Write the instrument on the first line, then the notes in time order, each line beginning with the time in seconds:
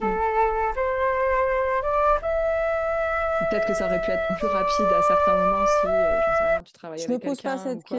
flute
0.00 A4
0.75 C5
1.82 D5
2.21 E5
4.39 D5
5.85 E5